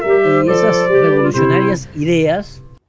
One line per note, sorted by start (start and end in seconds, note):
0.00 0.47 G3
0.00 0.45 G4
0.00 0.22 A#4
0.00 0.44 E5
0.24 1.09 C5
0.45 0.88 F3
0.45 0.89 A4
0.45 1.33 D5
0.88 1.31 G3
0.88 1.21 G4
1.09 1.30 B4
1.21 1.32 F4
1.33 1.78 C3
1.33 1.77 E4
1.33 1.77 G4
1.33 1.77 C5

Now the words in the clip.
Y esas revolucionarias ideas,